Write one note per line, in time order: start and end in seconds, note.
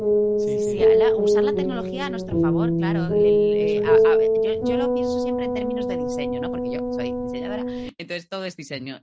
0.00 0.77 G#3
0.79 1.16 A3
1.16 1.54 G#3
1.54 2.31 F#3
2.31 3.08 E3
3.08 3.85 G#3
3.85 4.61 A3
4.61 7.88 B3